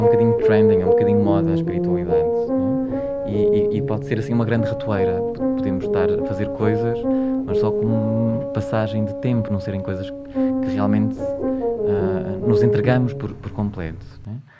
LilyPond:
\new Staff \with { instrumentName = "tuba" } { \time 4/4 \tempo 4 = 145 ais4 a4 ais4 e4 | f4 ais4 c'4 cis'4 | gis4 cis2 cis'4 | ais4 c'4 gis4 cis'4 |
ais4 c'4 gis4 cis'4~ | cis'1~ | cis'4 c'2 cis'8 c'8 | ais8 gis8 fis4 gis4 cis4 | }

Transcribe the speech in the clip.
um bocadinho trending, é um bocadinho moda a espiritualidade. né? E, e- e pode ser assim uma grande ratoeira. Podemos estar a fazer coisas, mas só como passagem de tempo, não serem coisas que realmente ah, nos entregamos por, por completo. né?